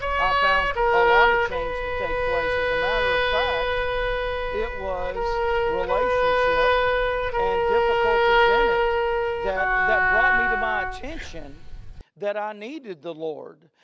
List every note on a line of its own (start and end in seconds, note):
0.00 0.73 C#5
0.75 1.48 A#4
1.50 5.14 B4
5.14 5.87 A#4
5.87 7.32 B4
7.32 9.52 A#4
9.55 11.01 F#4